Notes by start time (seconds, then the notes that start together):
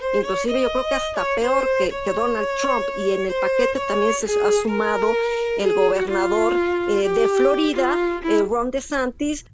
0.00 C5
0.23 C#5
0.48 D#5
1.16 C#5
1.42 C5
1.90 C#5
3.29 C5
3.75 C#5
4.27 G#4
4.67 A#4
5.63 G#4
5.96 F#4
6.09 F4
7.03 G4
7.74 F4
8.23 E4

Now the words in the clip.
inclusive yo creo que hasta peor que, Donald Trump, y en el paquete también se ha sumado el gobernador eh, de Florida, Ron DeSantis,